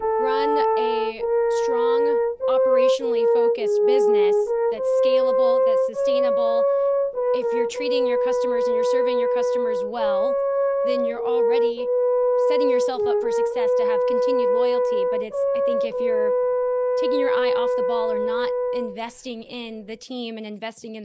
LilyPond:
\new Staff \with { instrumentName = "horn" } { \time 4/4 \tempo 4 = 101 a'2 ais'2 | c''4 ais'4 gis'4. ais'8 | c''2 cis''2 | b'8 ais'8 b'2.~ |
b'8. cis''2 ais'4 b'16~ | b'4.~ b'16 gis'8 ais'8 b'4~ b'16~ | b'4.~ b'16 cis''4 b'4~ b'16~ | b'1 | }